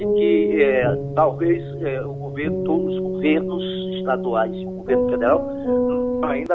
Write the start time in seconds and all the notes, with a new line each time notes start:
0.00 G#3
0.82 C#3
2.44 F#3
4.88 B3
5.27 C#4
5.65 B3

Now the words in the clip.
e que é, talvez é, o governo, todos os governos estaduais e o governo federal não ainda